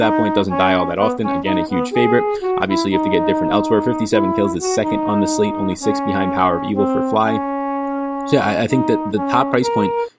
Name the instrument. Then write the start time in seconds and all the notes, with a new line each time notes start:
saxophone
0.00 D#4
0.47 C#4
0.96 B3
1.21 C#4
1.43 D#4
1.68 B3
1.91 G#4
2.38 F#4
2.65 E4
2.88 D#4
4.08 E4
4.58 F#4
4.79 D#4
5.77 C#4
6.72 C4
7.19 C#4
8.66 D#4
9.12 C#4
9.60 A#4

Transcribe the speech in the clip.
that point. Doesn't die all that often. Again, a huge favorite. Obviously, you have to get different elsewhere. 57 kills is second on the slate, only six behind Power of Evil for Fly. So yeah, I, I think that the top price point